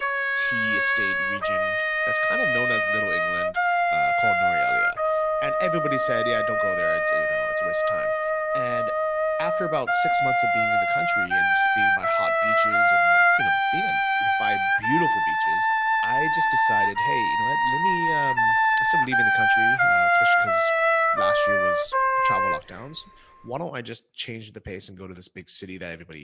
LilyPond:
\new Staff \with { instrumentName = "trumpet" } { \time 4/4 \tempo 4 = 85 cis''2 dis''2~ | dis''4 f''2 dis''4~ | dis''1~ | dis''2 f''2 |
g''4 e''4 f''4 g''4~ | g''4 a''2. | ais''2 a''4 g''4 | f''4 e''4 d''4 c''4 | }